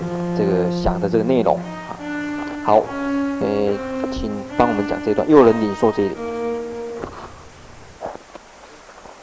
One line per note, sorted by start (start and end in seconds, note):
0.00 1.63 F3
1.63 1.98 D#4
1.98 2.81 D4
2.85 3.68 C#4
3.69 4.49 C4
4.49 5.31 D4
5.35 6.15 D#4
6.15 6.97 A#3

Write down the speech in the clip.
这个想的这个内容啊，好，诶，请帮我们讲这段，又能领受这里，